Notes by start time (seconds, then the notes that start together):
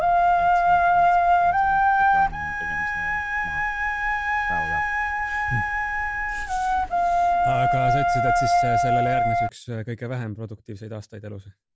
0.00 F5
1.52 G5
2.31 G#5
6.47 F#5
6.89 F5